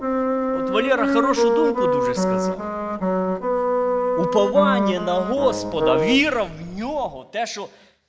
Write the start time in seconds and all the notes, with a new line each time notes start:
0.00 C4
0.93 C#4
1.35 A#3
1.73 B3
2.15 F#3
2.57 G#3
3.00 F#3
3.40 B3
4.53 G3
4.94 G#3
5.35 G#2
5.77 D#3